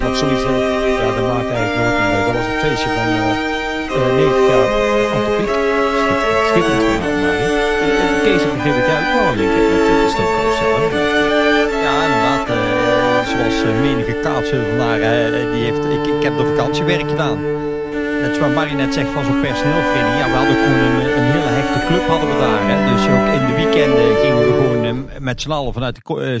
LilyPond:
<<
  \new Staff \with { instrumentName = "violin" } { \time 4/4 \tempo 4 = 77 dis''2 f''4 g''4~ | g''4 dis''2 e''4~ | e''8 fis''16 g''16 fis''2 g''4 | a''2 fis''8 g''8 a''4 |
g''2 fis''2~ | fis''1~ | fis''4 g''2 fis''4~ | fis''4 e''4. d''4. | }
  \new Staff \with { instrumentName = "violin" } { \time 4/4 g'2 ais'2~ | ais'4 c''2 cis''4~ | cis''4 a'2 b'4 | a'4 cis''4 d''4 e''4 |
d''4 a'2.~ | a'1~ | a'4 b'4 a'2 | b'2 a'2 | }
  \new Staff \with { instrumentName = "viola" } { \time 4/4 c'2 d'4 dis'4~ | dis'4 g'4 gis'2 | a'8 e'8 d'2. | e'4 a'2. |
d'4 e'4 d'2~ | d'1 | cis'4 d'4 e'4 d'4~ | d'2 cis'4 fis'4 | }
  \new Staff \with { instrumentName = "cello" } { \time 4/4 c'2 ais4 dis'4~ | dis'4 c'4 gis4 cis'4 | a4 d'4 cis'4 b4 | cis'4 a4 d'4 cis'4 |
b4 cis'4 d'2 | d2. d'4 | cis'4 b4 cis'4 d'8 cis'8 | b8 a8 g4 a4 d4 | }
>>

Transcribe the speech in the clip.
Want zoiets, eh, ja, dat maakt eigenlijk nooit meer mee. Dat was het feestje van eh eh 90 jaar uh, Antopiek. Schitterend, schitterend verhaal, Mari. Ik, eh, Kees, ik begreep dat jij ook nog wel een link hebt met eh, de stoomcarousel hè, van de Efteling. Ja, inderdaad. eh, zoals eh, menige kaatsheuvenaar, eh, die heeft, ik, ik heb de vakantiewerk gedaan. Net zoals Marie net zegt van zo'n personeelvereniging. Ja, we hadden ook gewoon een, eh, een hele hechte club hadden we daar. Hè. Dus ook in de weekenden gingen we gewoon eh, met z'n allen vanuit de eh,